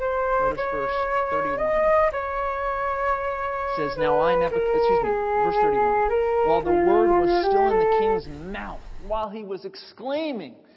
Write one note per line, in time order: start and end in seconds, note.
0.00 0.53 C5
0.56 1.57 C#5
1.57 2.10 D#5
2.12 3.96 C#5
3.96 4.49 B4
4.50 5.03 A#4
5.03 6.09 G#4
6.09 6.62 A#4
6.63 7.43 F4
7.43 7.69 G4
7.69 8.23 A4